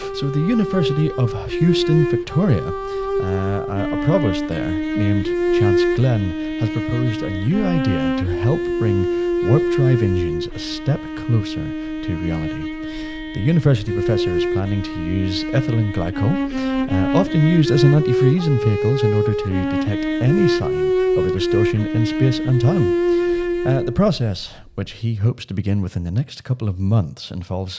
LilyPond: \new Staff \with { instrumentName = "viola" } { \time 4/4 \tempo 4 = 80 g'2 f'4 g'4~ | g'4 d'4 dis'4 f'4 | dis'2 c'4 f'4~ | f'2 dis'2~ |
dis'2~ dis'8 f'4 dis'8~ | dis'4. cis'8 c'8 cis'8 dis'8 f'8 | fis'8 gis'4. cis'8 dis'8 f'8 fis'8~ | fis'8 f'8 dis'4 f'2 | }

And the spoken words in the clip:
So, the University of Houston, Victoria, uh, a provost there named Chance Glenn has proposed a new idea to help bring warp drive engines a step closer to reality. The university professor is planning to use ethylene glycol, uh, often used as an antifreeze in vehicles, in order to detect any sign of a distortion in space and time. Uh, the process, which he hopes to begin within the next couple of months, involves